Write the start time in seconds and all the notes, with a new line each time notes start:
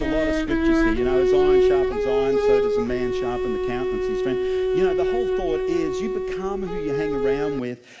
0.00 D#4
0.48 E4
0.95 F#4
1.91 G#4
2.87 F#4
6.66 G#4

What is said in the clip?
a lot of scriptures here. You know, as iron sharpens iron, so does a man sharpen the countenance of his friend. You know, the whole thought is you become who you hang around with.